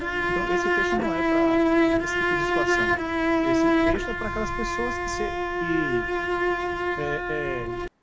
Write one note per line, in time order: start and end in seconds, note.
0.00 0.98 F4
1.02 1.99 E4
1.99 2.97 F4
2.97 3.95 E4
3.96 7.88 F4